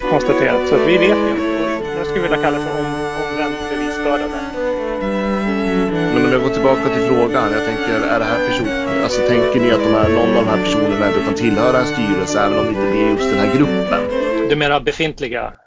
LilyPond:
<<
  \new Staff \with { instrumentName = "violin" } { \time 4/4 \tempo 4 = 132 b'8 cis''8 d''2 cis''4 | fis''1~ | fis''2. e''4~ | e''4 fis''4 e''2 |
fis''2 g''4 fis''8 e''8 | d''4 e''8 d''8 cis''4 d''4 | e''4 fis''2 d''4 | b'4 e''4 d''4 c''4 | }
  \new Staff \with { instrumentName = "horn" } { \time 4/4 fis'4 b'2 a'4~ | a'1~ | a'2 b'2 | a'1~ |
a'2 b'4 cis''4 | b'2 a'2~ | a'2. fis'4 | g'2 a'8 b'4 a'8 | }
  \new Staff \with { instrumentName = "viola" } { \time 4/4 d'8 e'8 fis'4 e'2 | d'1~ | d'1 | cis'4 d'4 cis'2 |
d'2. cis'4 | fis'4 e'2 d'4~ | d'8 cis'8 d'2.~ | d'4 c'4. b8 c'16 d'16 e'8 | }
  \new Staff \with { instrumentName = "cello" } { \time 4/4 b4. a8 gis4 a4 | d1 | d'4. cis'8 b8 a8 g4~ | g8 fis8 e8 d8 a2 |
d'4 cis'4 b4 ais4 | b8 a8 gis4 a8 g8 fis8 d8 | a4 d2. | g8 a8 c'4 fis8 gis8 a4 | }
>>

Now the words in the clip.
konstaterat. Så att vi vet ju inte. Och jag skulle vilja kalla det för om, omvänd bevisbörda där. Men om jag går tillbaka till frågan. Jag tänker, är det här person, alltså tänker ni att de här, någon av de här personerna ändå kan tillhöra en styrelse även om det inte blir just den här gruppen? Du menar befintliga